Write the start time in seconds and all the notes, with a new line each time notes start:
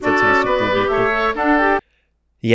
0.00 D4 F#4 A4 D5
0.23 C#4
0.45 B3 B4
0.71 G4
0.87 A3 C#5 E5
1.11 A4
1.34 D4 A4 F#5
1.57 G4 G5